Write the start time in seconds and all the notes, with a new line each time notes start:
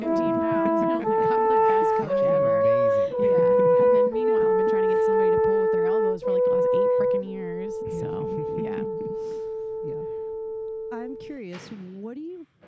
0.01 E4
1.03 A4
2.07 C#5
3.10 B4
4.11 A4
6.22 B4
7.25 A4